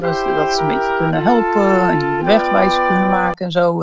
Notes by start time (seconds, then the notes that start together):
0.00 E4 G4 C5 G5
0.57 A#4
1.12 F4 A4 A5
2.22 B3 D5 G5